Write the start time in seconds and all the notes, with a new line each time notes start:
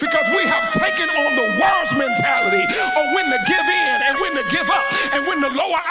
0.04 E5
0.70 D#5
2.06 F5
2.77 F#5
3.45 G#5
4.13 C#5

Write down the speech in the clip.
because we have taken on the world's mentality on when to give in and when to give up and when to lower